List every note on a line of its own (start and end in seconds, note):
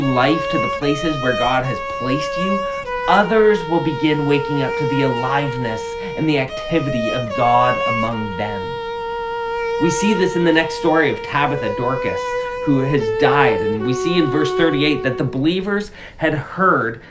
0.00 0.81 C#5
0.81 1.62 D#5
1.63 2.85 C#5
2.85 3.23 B4
3.23 6.47 A#4
6.49 7.30 D#5
7.30 8.10 C#5
8.10 11.34 A#4
11.35 12.97 B4
12.99 13.79 A4
13.79 15.41 F#4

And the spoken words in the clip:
life to the places where God has placed you, others will begin waking up to the aliveness and the activity of God among them. We see this in the next story of Tabitha Dorcas, who has died. And we see in verse 38 that the believers had heard